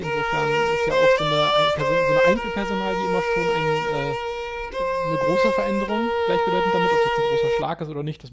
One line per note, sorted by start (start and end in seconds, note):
0.02 0.90 A#4
0.90 1.17 C5
1.17 1.75 D5
1.79 2.35 C5
2.35 4.70 A#4
4.72 5.88 C5
5.88 7.62 A#4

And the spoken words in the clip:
Insofern ist ja auch so eine, Person, so eine Einzelpersonal, die immer schon ein äh, eine große Veränderung, gleichbedeutend damit, ob es jetzt ein großer Schlag ist oder nicht, das